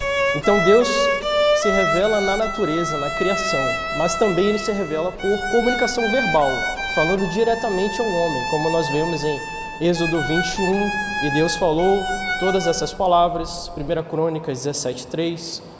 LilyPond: \new Staff \with { instrumentName = "violin" } { \time 4/4 \tempo 4 = 148 cis''4 e''4 cis''4 d''4 | e''4 fis''4 e''2~ | e''1~ | e''8. fis''2 g''4 fis''16~ |
fis''8. g''4 a''2~ a''16~ | a''1~ | a''8 gis''8 fis''4 a''8 gis''4.~ | gis''4 fis''2. | }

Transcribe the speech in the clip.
Então Deus se revela na natureza, na criação, mas também ele se revela por comunicação verbal, falando diretamente ao homem, como nós vemos em Êxodo 21, e Deus falou todas essas palavras, 1 Crônicas 17:3.